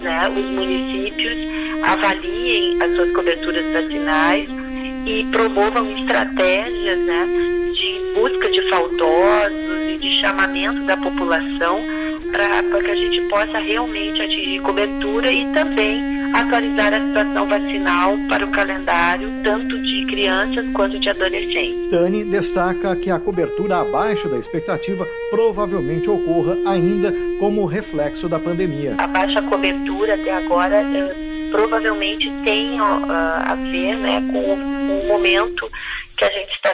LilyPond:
\new Staff \with { instrumentName = "viola" } { \time 4/4 \tempo 4 = 54 c'4 dis'4 f'4 dis'8 d'8 | c'2 f'4 fis'4 | f'8 dis'8 cis'4. dis'8 f'4 | dis'4 cis'2.~ |
cis'4 c'2 f'4~ | f'4 gis'4 ais'4 f'4~ | f'4 dis'4 cis'4 dis'8 cis'8 | dis'4 cis'4 c'4 cis'8 f'8 | }